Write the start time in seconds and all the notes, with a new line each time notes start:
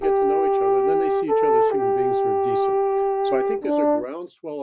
0.01 G4
1.28 A4
1.70 G4
3.62 D4